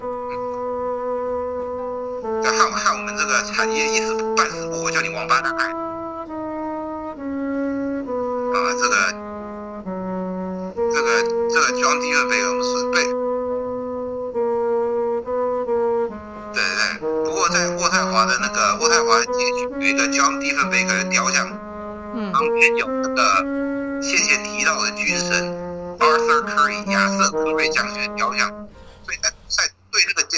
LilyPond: \new Staff \with { instrumentName = "bassoon" } { \time 4/4 \tempo 4 = 67 b2~ b8 a8 gis4 | a4 e4 e'4 dis'4 | cis'4 b4 gis4 fis4 | ais4 b2. |
ais4 b8 ais8 gis4 dis8 f8 | fis8 gis8 ais8 b8 cis'4 fis4 | gis4 ais8 c'8 cis'4 gis4 | f4 ais8 gis8 g8 dis8 gis4 | }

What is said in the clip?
嗯，对，害害我们这个产业一直半死不活，就你王八蛋害，啊，这个，这个，这个 John d e e n 被我们是被，对对。不过，在渥太华的那个渥太华的街区有一个 John Diefenbaker 的雕像，嗯，旁边有那个先前提到的军神 Arthur Curry 亚瑟科瑞将军的雕像，所以在在对那个